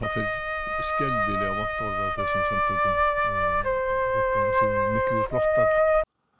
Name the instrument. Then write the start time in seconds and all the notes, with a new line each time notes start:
flute
0.01 D#5
2.17 D5
3.64 C5
5.30 D#5